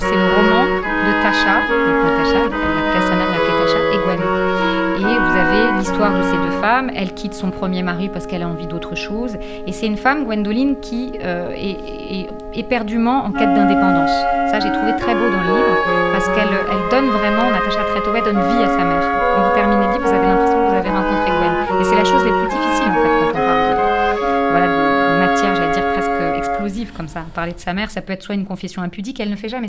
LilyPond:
<<
  \new Staff \with { instrumentName = "flute" } { \time 4/4 \tempo 4 = 72 cis''4 b'4 cis''4 dis''4 | cis''2 b'4 cis''4 | dis''1~ | dis''1 |
f''4. fis''8 gis''2 | dis''2 f''2 | fis''4 gis''4 ais''4 gis''4 | fis''4 f''2. | }
  \new Staff \with { instrumentName = "oboe" } { \time 4/4 ais'4 gis'4. ais'8 b'4~ | b'4 ais'4 fis'4 ais'4 | gis'1~ | gis'1~ |
gis'2 cis''2 | c''2 cis''2~ | cis''4 b'4 ais'4 c''8 cis''8 | dis''8 c''8 cis''2. | }
  \new Staff \with { instrumentName = "clarinet" } { \time 4/4 fis'4 dis'4 cis'4 dis'4 | gis'4 fis'8 e'8 dis'4 cis'4 | c'1~ | c'1 |
cis'4. dis'8 f'8 fis'8 gis'4~ | gis'1 | cis'4 dis'8 f'8 fis'4 dis'4 | gis'1 | }
  \new Staff \with { instrumentName = "bassoon" } { \time 4/4 fis4 gis4 ais4 gis8 fis8 | e4 fis4 b,4 fis4 | gis1~ | gis1 |
cis'2 cis8 dis8 f8 fis8 | gis2 cis'4 b4 | ais4 gis4 fis4 gis8 ais8 | c'8 gis8 cis'2. | }
>>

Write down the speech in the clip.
C'est le roman de Tasha, donc Natacha, elle l'appelait, sa mère l'appelait Tasha, et Gwen. Et vous avez l'histoire de ces deux femmes. Elle quitte son premier mari parce qu'elle a envie d'autre chose. Et c'est une femme, Gwendoline, qui euh, est, éperdument en quête d'indépendance. Ça, j'ai trouvé très beau dans le livre parce qu'elle elle donne vraiment, Natacha Tretoway donne vie à sa mère. Quand vous terminez le livre, vous avez l'impression que vous avez rencontré Gwen. Et c'est la chose la plus en fait, quand on parle de, voilà, d'une matière, j'allais dire presque explosive comme ça. Parler de sa mère, ça peut être soit une confession impudique, elle ne fait jamais